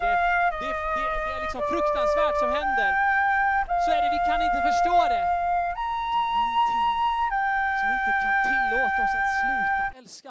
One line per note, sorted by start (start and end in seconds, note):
0.00 0.50 F5
0.50 1.55 D#5
1.57 2.60 D5
2.60 3.64 G5
3.67 5.75 F5
5.75 7.30 A#5
7.30 9.91 G5